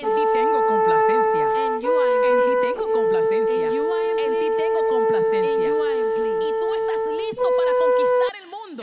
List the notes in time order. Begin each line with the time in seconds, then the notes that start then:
0.02 A4
1.83 B4
2.76 A4
7.37 B4